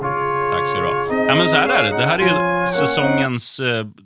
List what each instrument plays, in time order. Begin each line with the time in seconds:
0.00 tuba C#3, trombone F4, horn G#4, trumpet C#5
1.07 tuba C4, trombone D#4, trumpet D#5
1.62 tuba C#4, trombone C#4, trumpet F5
1.90 trombone D#4, trumpet F#5
2.18 tuba F3, trombone F4, horn C#5, trumpet G#5
2.72 tuba A#3, trombone C#4, trumpet F#5
2.99 tuba C4, trombone D#4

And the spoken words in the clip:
Tack ska du ha. Ja, men så här är det. Det här är ju säsongens, eh,